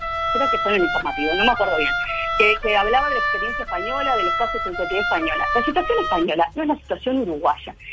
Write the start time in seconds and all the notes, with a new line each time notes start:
0.00 E5
0.77 F5
1.05 G5
1.55 F5
2.07 E5
2.61 D5
3.67 E5
4.72 F5
5.21 D5
5.75 D#5